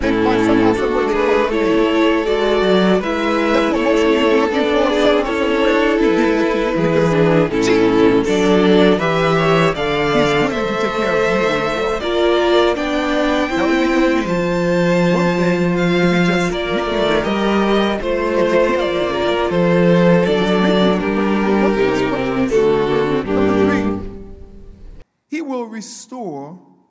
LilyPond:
<<
  \new Staff \with { instrumentName = "violin" } { \time 4/4 \tempo 4 = 80 a'4. b'8 cis''4 d''4 | e''4 cis''4 d''4 cis''4 | b'2 a'4 d''4 | e''4 f''4 e''2 |
d''4 g''2 a''4~ | a''4 f''4 d''4 dis''4 | c''4 d''4 c''4 d''4 | ais'2 a'4 g'4 | }
  \new Staff \with { instrumentName = "violin" } { \time 4/4 e'4 fis'8 gis'8 a'2 | b'4 a'4. gis'8 a'4~ | a'4 gis'4 e'4 a'4 | b'8 cis''8 d''4 c''2 |
ais'4 d''4 c''2~ | c''2 ais'2 | c''4. ais'8 a'2 | g'2 fis'4 d'4 | }
  \new Staff \with { instrumentName = "viola" } { \time 4/4 cis'4 d'4 e'4 fis'4 | e'2 d'4 e'4~ | e'4. d'8 cis'4 d'4 | g'4 a'2. |
f'4 d'4 e'4 f'4~ | f'2. g'4 | f'2. d'4~ | d'4 dis'8 c'8 a8 ais16 c'16 ais4 | }
  \new Staff \with { instrumentName = "cello" } { \time 4/4 a,4 a2 gis8 fis8 | gis4 a4 b4 cis'8 d'8 | e'4 e4 a,4 fis4 | e4 d4 a2 |
ais4 b4 c'4 f4~ | f2 ais8 a8 g4 | a4 ais4 f4 fis4 | g4 c4 d4 g,4 | }
>>